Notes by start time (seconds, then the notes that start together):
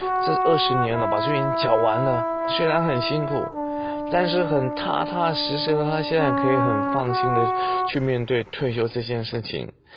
0.00 F#4
0.89 E4
3.52 D4
6.16 C#4
7.05 F#4